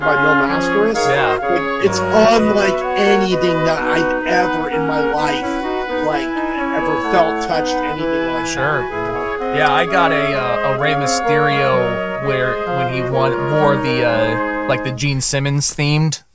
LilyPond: <<
  \new Staff \with { instrumentName = "flute" } { \time 4/4 \tempo 4 = 128 gis'4 cis''4 f''8 dis''8 f''8 cis''8~ | cis''4 dis''8 e''8 fis''4 dis''4 | b'4 fis''2.~ | fis''4 gis''2 fis''4~ |
fis''4 gis''2. | fis''4 e''4 dis''4 f''4~ | f''4 dis''2 f''8 dis''8 | cis''2 c''2 | }
  \new Staff \with { instrumentName = "oboe" } { \time 4/4 f'4 gis'4 cis''8 c''8 cis''4 | ais'4 b'4 cis''4 b'4 | fis'4 b'4 ais'4 b'4~ | b'2 cis''2 |
b'2.~ b'8 cis''8 | dis''4 cis''4 c''4 cis''4~ | cis''2~ cis''8 c''4. | ais'2 gis'2 | }
  \new Staff \with { instrumentName = "clarinet" } { \time 4/4 cis'2 gis'8 fis'8 gis'4 | fis'1 | dis'2 cis'4 dis'8 e'8 | fis'8 dis'8 e'2. |
dis'4 e'4. fis'8 gis'4~ | gis'1 | ais'2 gis'4. fis'8 | f'4 dis'2. | }
  \new Staff \with { instrumentName = "bassoon" } { \time 4/4 cis'4 f4 dis4 cis4 | fis4 b4. ais8 b4 | b,4 b4 ais4 b8 cis'8 | dis'8 b8 e'8 dis'8 cis'8 b8 a4 |
b4 e2 e'4 | c'4 cis'4 gis4 cis'8 c'8 | ais8 gis8 fis4 gis4 f4 | ais8 gis8 g8 dis8 gis2 | }
>>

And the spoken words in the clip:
by Mil Mascaras. Yeah. Like it's Wow. unlike anything that I've ever in my life like ever felt touched anything like Sure. that. you know? Yeah, I got a uh, a Rey Mysterio where when he won wore the uh like the Gene Simmons themed